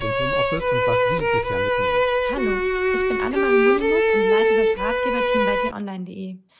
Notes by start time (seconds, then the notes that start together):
0.00 C#5
0.59 B4
1.19 A#4
1.43 B4
2.36 F#4
3.34 G4
3.80 A4
4.76 B4